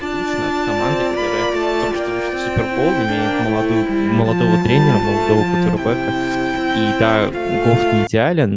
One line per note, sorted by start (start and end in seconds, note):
0.00 0.77 D4
0.00 2.69 F4
0.00 2.68 D5
0.00 1.16 A5
0.77 1.14 C4
1.14 1.53 A#3
1.14 1.54 B5
1.53 1.91 A3
1.53 1.93 A5
1.93 2.32 A#3
1.93 4.24 G5
2.32 3.09 C4
2.68 3.08 E4
2.68 8.07 C5
3.08 3.46 A#3
3.08 3.45 D4
3.45 3.84 A3
3.45 4.22 E4
3.88 4.26 G3
4.24 4.64 F3
4.24 5.74 F4
4.24 5.76 A5
4.65 5.03 G3
5.03 5.38 A3
5.38 5.76 F3
5.74 6.53 C3
5.74 7.28 E4
5.74 7.30 G5
6.56 7.33 C4
7.31 8.07 A3
7.31 8.07 F4
7.31 8.07 F5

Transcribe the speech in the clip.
туч над командой, которая только что вышла в Супербол, имеет молодую, молодого тренера, молодого кутербека, и да, Гоф не идеален,